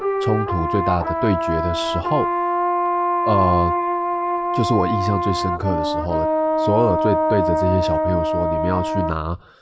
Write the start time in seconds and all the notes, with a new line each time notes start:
0.00 G4
0.47 F4
1.03 E4
2.03 F4
5.60 D4
6.08 D#4